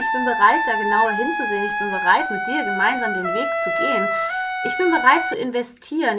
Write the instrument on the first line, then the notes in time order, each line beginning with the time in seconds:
trumpet
0.00 A5
1.07 G#5
2.17 F#5
3.23 E5
4.30 F#5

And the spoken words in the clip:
ich bin bereit, da genauer hinzusehen, ich bin bereit, mit dir gemeinsam den Weg zu gehen, ich bin bereit zu investieren.